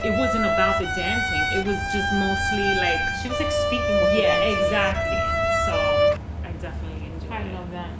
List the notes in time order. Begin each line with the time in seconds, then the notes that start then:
0.00 E5
0.82 F#5
1.66 G5
3.29 D5
4.94 E5
5.72 D5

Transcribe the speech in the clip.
It wasn't about the dancing. It was just mostly like, She was like speaking with. yeah, exactly. So I definitely I love that.